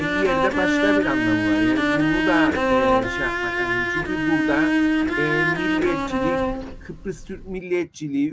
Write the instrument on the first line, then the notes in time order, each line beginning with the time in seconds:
cello
0.00 D4
0.26 C4
0.52 D4
1.01 D#4
1.76 D4
1.99 D#4
2.55 C4
3.03 F4
4.05 D#4
5.08 F4
5.56 D#4
5.85 C#4
6.10 C4